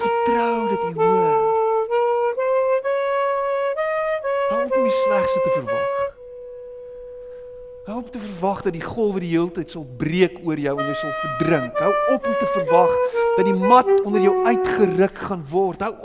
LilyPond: \new Staff \with { instrumentName = "saxophone" } { \time 4/4 \tempo 4 = 128 ais'2 a'2 | ais'4 c''4 cis''2 | dis''4 cis''4 c''2 | cis''4 b'2.~ |
b'1~ | b'2. dis''4~ | dis''4 d''4 cis''4 b'4 | ais'4 b'8 g'8 fis'2 | }